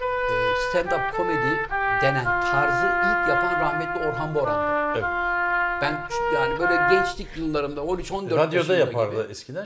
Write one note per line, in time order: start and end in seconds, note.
0.00 0.83 B4
0.85 1.12 G4
1.12 1.67 A4
1.69 2.23 G4
2.23 4.42 F4
4.42 4.97 D4
5.00 6.09 F4
6.09 6.60 A#4
6.60 7.15 F4